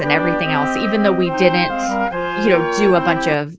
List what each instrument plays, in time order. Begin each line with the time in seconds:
0.00 bassoon B3, clarinet D4, oboe G4, flute D5
0.43 bassoon C4, clarinet C4, flute D#5
1.25 clarinet D#4, oboe C5, flute G5
1.67 bassoon G#3, clarinet C4, flute F5
1.86 bassoon G3, oboe A#4
2.10 bassoon F3, clarinet F4, oboe C5, flute G#5
2.48 bassoon A#3, oboe C#5, flute G5
2.93 bassoon C4, clarinet E4, oboe C5
3.15 oboe G4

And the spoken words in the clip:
and everything else, even though we didn't, you know, do a bunch of